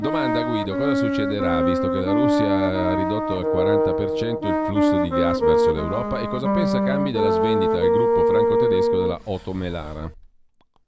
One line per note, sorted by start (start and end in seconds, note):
0.00 0.67 D#4
0.68 1.35 C#4
1.37 2.04 C4
2.04 2.72 D4
2.72 3.39 D#4
3.40 4.40 D#3
4.40 4.73 D#4
4.73 5.07 D4
5.10 5.40 C4
5.40 5.73 A#3
5.75 6.42 G#3
6.42 7.10 G3
7.14 7.79 A3
7.79 9.14 A#3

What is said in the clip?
Domanda Guido, cosa succederà visto che la Russia ha ridotto al 40% il flusso di gas verso l'Europa e cosa pensa cambi della svendita al gruppo franco-tedesco della Otto Melara?